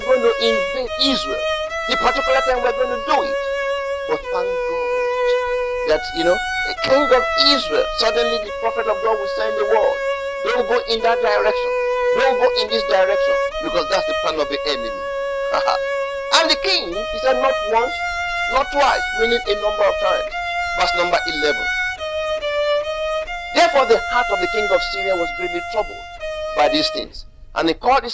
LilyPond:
\new Staff \with { instrumentName = "violin" } { \time 4/4 \tempo 4 = 71 cis''4 dis''4 e''4 cis''4~ | cis''4 b'2 fis''4 | e''4 dis''4 cis''2~ | cis''4 b'2 cis''4 |
dis''4 cis''2. | dis''4 f''4 fis''4 dis''4 | f''4 fis''4 dis''8 d''8 dis''8 f''8~ | f''2. dis''4 | }